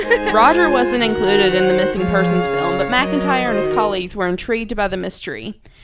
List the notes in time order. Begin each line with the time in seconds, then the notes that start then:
0.00 G#3 D#4 C5 G#5
0.50 F4
0.98 D#3 F#4 A#4 F#5
1.49 C5
1.94 F3 G#4 C#5 F5
2.42 C#3
2.96 F#3 A#4 D#5
3.44 D#3 F#4 C5
3.69 A#4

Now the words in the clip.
Roger wasn't included in the missing persons film, but McIntyre and his colleagues were intrigued by the mystery.